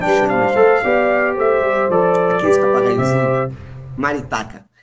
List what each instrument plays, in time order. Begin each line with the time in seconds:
0.00 tuba G3, trombone D4, horn B4, trumpet G5
0.29 horn C5, trumpet F5
0.54 tuba A3, trombone A4
0.82 tuba B3, trombone G4, horn D5
1.34 tuba A3, horn C5, trumpet E5
1.61 tuba G3
1.89 tuba F3, trombone A4, trumpet D5
2.40 tuba G3, trombone G4, horn B4
2.97 tuba C3, horn C5, trumpet E5